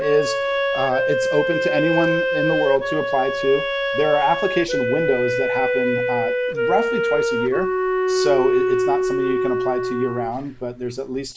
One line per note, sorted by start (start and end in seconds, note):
0.00 0.90 C#5
0.90 2.78 C5
2.79 4.67 C#5
4.67 6.55 B4
6.55 7.48 A#4
7.50 10.31 F#4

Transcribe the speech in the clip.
is uh, it's open to anyone in the world to apply to. There are application windows that happen uh, roughly twice a year. So it, it's not something you can apply to year round, but there's at least